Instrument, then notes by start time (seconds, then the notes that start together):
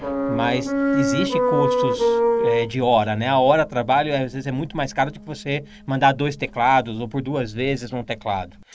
bassoon
0.00 C#3
0.64 C#4
1.29 B3
1.98 A#3
2.64 G#3